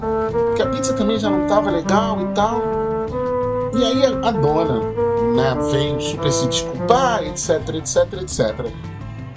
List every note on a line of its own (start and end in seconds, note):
0.00 0.31 A3
0.32 0.60 A#3
0.60 1.22 C4
1.22 1.82 D4
1.82 2.44 G3
2.49 3.10 A3
3.10 3.71 B3
3.71 4.31 C4
4.31 4.93 A3
4.94 5.52 A#3
5.52 6.14 D3
6.16 6.77 E3
6.77 7.38 F3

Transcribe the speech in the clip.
Porque a pizza também já não tava legal e tal. E aí a, a dona né, veio super se desculpar, etc, etc, etc.